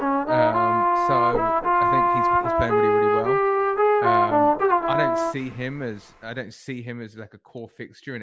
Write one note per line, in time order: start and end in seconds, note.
0.00 0.26 C#4
0.26 0.53 D#4
0.53 1.34 F4
1.36 1.63 E4
1.63 2.43 F4
2.43 2.69 E4
2.69 3.23 G#4
3.24 3.77 G4
3.77 4.03 G#4
4.03 4.29 F4
4.29 4.56 D4
4.59 4.70 G4
4.70 4.82 F4
4.82 5.36 E4